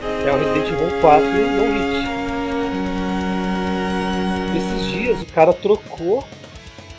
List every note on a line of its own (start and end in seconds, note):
0.00 0.67 C4
0.00 0.67 D#4
0.00 2.03 G#4
0.00 0.68 D#5
0.67 5.22 C#4
0.67 2.04 C#4
0.67 2.54 F5
2.03 2.71 A#3
2.03 5.22 A#4
2.55 5.22 F#5
2.71 5.22 F#3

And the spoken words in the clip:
é o Resident Evil 4 No Hit. Esses dias o cara trocou